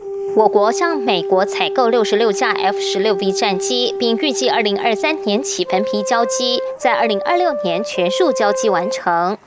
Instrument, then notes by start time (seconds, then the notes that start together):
horn
0.00 G4
5.64 C5
6.81 D5
7.93 C5